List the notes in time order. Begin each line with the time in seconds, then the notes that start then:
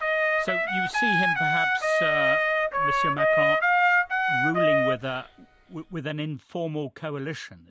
0.00 D#5
0.47 E5
0.67 F#5
0.93 G#5
1.35 F#5
1.81 D#5
2.71 C#5
3.17 D#5
3.61 F5
4.09 F#5
4.54 D#5